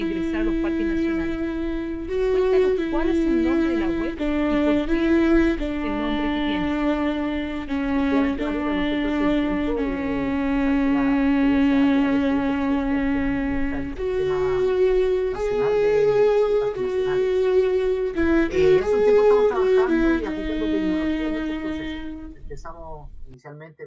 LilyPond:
\new Staff \with { instrumentName = "viola" } { \time 4/4 \tempo 4 = 86 e'2. fis'4 | e'2 d'4 e'4 | d'2. cis'4 | d'2 cis'2~ |
cis'1 | fis'2 gis'2 | fis'2 e'8 fis'8 gis'4 | fis'8 e'8 dis'2. | }